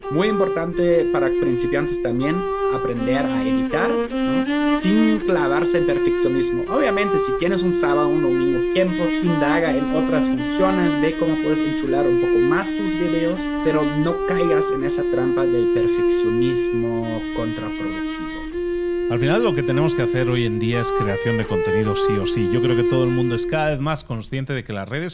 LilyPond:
\new Staff \with { instrumentName = "viola" } { \time 4/4 \tempo 4 = 81 g'4 f'2 g'4 | c'4 ais8 c'8 d'8 dis'8 f'4~ | f'4 g'4 f'2 | dis'8 d'8 c'4 d'4 dis'4 |
f'4 dis'4 d'4 g'4 | f'2. dis'4~ | dis'4 f'2. | g'8 ais'8 a'8 g'8 f'2 | }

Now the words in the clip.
Muy importante para principiantes también aprender a editar, ¿no? Sin clavarse en perfeccionismo. Obviamente, si tienes un sábado, un domingo tiempo, indaga en otras funciones, ve cómo puedes enchular un poco más tus videos, pero no caigas en esa trampa del perfeccionismo contraproductivo. Al final lo que tenemos que hacer hoy en día es creación de contenido sí o sí. Yo creo que todo el mundo es cada vez más consciente de que las redes